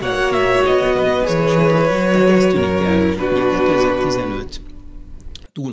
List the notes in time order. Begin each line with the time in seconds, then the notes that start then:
0.00 A#3 F#4 C#5 F#5
0.32 E5
0.65 B3 D#5
0.96 B4
1.23 E3 G#4 C#5
1.89 F#3 F#4
2.54 F#2 A#4
2.86 E4
3.16 B2 D4 F#4 B4